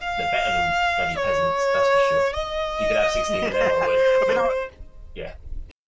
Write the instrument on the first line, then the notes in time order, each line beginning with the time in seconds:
violin
0.00 F5
1.16 C#5
2.33 D#5
3.51 C5